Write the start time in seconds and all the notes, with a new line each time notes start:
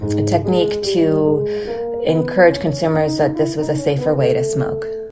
0.00 G#2
0.44 G#3
0.83 G3
1.24 G#3
1.67 A#3
2.08 B3
2.47 C#4
2.93 D#4
3.35 E4
3.58 D#4
3.75 C#4
3.98 B3
4.17 A3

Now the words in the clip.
a technique to encourage consumers that this was a safer way to smoke.